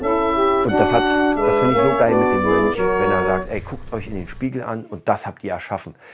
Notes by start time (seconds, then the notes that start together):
0.00 C#4 E4 A4 E5
0.33 G4
0.67 D4 F#4 F#5
1.35 G#3 B4 E5
1.71 A#3 C#4 C#5
2.04 B3 D4 F#4
2.11 D5
2.39 E4 G#4
2.74 F#3 F#4 A#4 C#5